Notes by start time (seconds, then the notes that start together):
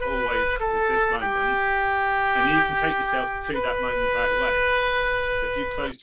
0.00 B4
0.59 A4
1.20 G4
3.53 B4